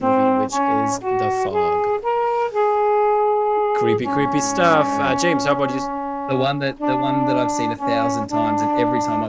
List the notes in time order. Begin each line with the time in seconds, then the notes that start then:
0.00 C4
0.48 C#4
1.01 F#4
1.50 G#4
2.02 A#4
2.51 G#4
3.99 C#4
6.77 D4
7.76 C#4
8.27 D4